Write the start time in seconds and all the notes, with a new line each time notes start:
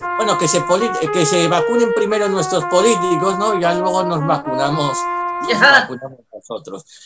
0.01 F4
0.78 F#4
1.05 G#4
1.55 A#4
2.10 G#4
2.35 F#4
2.60 F4
3.62 D#4
4.18 C#4
4.44 D#4
4.71 F4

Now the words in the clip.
bueno, que se, que se vacunen primero nuestros políticos, ¿no? Y ya luego nos vacunamos, nos vacunamos nosotros.